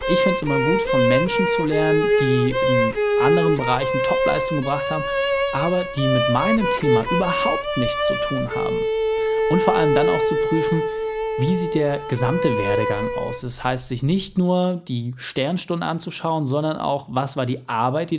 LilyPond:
\new Staff \with { instrumentName = "violin" } { \time 4/4 \tempo 4 = 143 c''4 ais'4 c''4 ais'4 | gis'2 c''4 gis'4~ | gis'8 ais'8 c''2 cis''4~ | cis''2~ cis''16 d''4 cis''8 b'16~ |
b'16 a'8 b'8 cis''4 d''4.~ d''16~ | d''16 a'2.~ a'8.~ | a'1~ | a'4 b'2. | }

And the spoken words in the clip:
Ich finde es immer gut, von Menschen zu lernen, die in anderen Bereichen Topleistung gebracht haben, aber die mit meinem Thema überhaupt nichts zu tun haben. Und vor allem dann auch zu prüfen, wie sieht der gesamte Werdegang aus? Das heißt, sich nicht nur die Sternstunden anzuschauen, sondern auch, was war die Arbeit, die